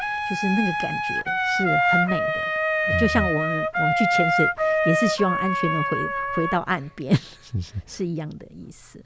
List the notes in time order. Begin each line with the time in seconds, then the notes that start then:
0.00 G#5
1.25 F#5
1.65 F5
2.07 D#5
3.73 F5
4.57 D#5
5.17 C#5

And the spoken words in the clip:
就是那个感觉是很美的，就像我们我们去潜水也是希望安全的回回到岸边，是是 是一样的意思。